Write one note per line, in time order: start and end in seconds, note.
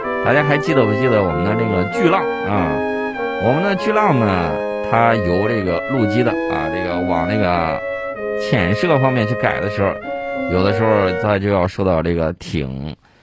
0.00 0.66 B3
0.00 0.31 E4
0.00 1.26 G4
0.00 0.64 D5
0.32 0.64 D4
0.64 1.90 C4
0.64 1.30 C4
0.64 1.27 E5
1.28 1.90 F3
1.28 1.88 A4
1.28 2.20 F5
1.88 2.52 A#3
1.88 2.50 C#4
1.88 2.50 A#4
2.20 2.51 G5
2.50 3.15 C4
2.50 3.13 D#4
2.50 3.13 G#4
2.50 3.13 G#5
3.13 3.78 A#3
3.13 3.44 C#4
3.13 4.38 C#5
3.13 3.76 G5
3.44 3.75 D#4
3.76 5.64 G#3
3.76 4.38 F4
3.76 5.01 G#5
4.38 5.04 D#4
4.38 5.63 C5
5.03 10.65 G#4
5.03 5.65 D#5
5.64 5.95 C#4
5.64 6.27 C#5
5.64 5.96 E5
5.95 6.26 D#4
5.95 6.27 F#5
6.27 6.89 E4
6.27 6.57 B4
6.27 6.88 G#5
6.57 6.89 C#5
6.88 7.52 C4
6.88 7.53 D#5
6.88 7.51 F#5
7.53 8.14 C#4
7.53 8.17 C#5
7.53 8.14 E5
8.14 10.02 G#3
8.14 10.05 C5
8.14 10.01 D#5
10.01 10.35 C#4
10.01 11.27 C#5
10.01 10.63 F5
10.35 10.66 C4
10.64 11.27 A#3
10.64 11.27 A#4
10.64 11.27 F#5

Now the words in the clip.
大家还记得不记得我们的那个巨浪啊？我们的巨浪呢，它由这个陆基的啊，这个往那个潜射方面去改的时候，有的时候它就要受到这个艇，